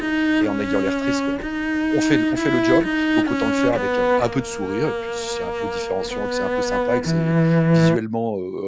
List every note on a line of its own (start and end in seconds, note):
0.00 0.45 D#4
0.45 1.38 C#4
1.42 2.36 D#4
2.36 2.83 E4
2.83 3.26 D#4
3.26 3.72 C#4
3.75 4.22 B3
4.23 6.09 A#3
6.09 7.03 B3
7.05 7.96 E3